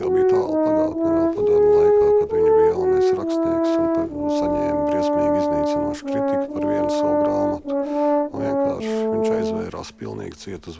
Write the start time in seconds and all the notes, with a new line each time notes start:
0.00 F#4
0.44 D#4
0.91 E4
1.35 G#4
2.29 A4
2.74 F#4
3.17 E4
4.09 D4
6.01 C#4
6.48 D4
7.64 C#4
7.84 D4
8.31 C#4
8.76 A3